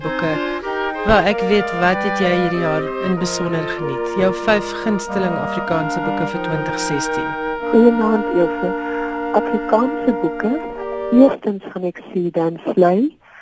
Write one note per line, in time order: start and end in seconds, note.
0.00 0.29 C4
0.00 0.31 D#4
0.00 0.62 C5
0.00 0.62 G#5
0.29 0.60 D4
0.29 0.61 F4
0.61 1.28 D#4
0.61 0.92 G4
0.61 0.93 A#4
0.61 1.26 G5
0.93 1.25 G#4
0.93 1.25 C5
1.25 1.59 A#3
1.25 1.88 A#4
1.25 2.85 D5
1.25 1.89 F5
1.59 1.91 G#3
1.91 2.51 G3
1.91 2.54 B4
1.91 2.21 G5
2.21 2.52 F5
2.51 3.14 C4
2.51 3.17 G4
2.51 3.76 D#5
2.85 3.16 C5
3.14 3.77 F3
3.14 5.05 F4
3.14 3.47 A#4
3.49 3.80 A4
3.76 4.41 A#3
3.76 5.02 D5
3.82 11.32 A#4
4.41 5.04 G#3
5.05 5.68 G3
5.05 5.67 A#3
5.05 5.65 D#5
5.65 6.00 G#3
5.65 6.30 D4
5.65 6.28 F5
6.01 6.33 G3
6.30 6.94 F3
6.30 7.57 D#4
6.30 7.57 G5
6.94 7.57 D#3
7.59 11.32 A#3
7.59 10.74 D4
7.59 10.74 F5
10.74 11.32 G4
10.74 11.32 D5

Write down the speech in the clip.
boeke. Wel, ek weet wat het jy hierdie jaar in besonder geniet? Jou 5 gunsteling Afrikaanse boeke vir 2016. Goeienaand Ilse. Afrikaanse boeke. Eerstens gaan ek sê Dan Sley.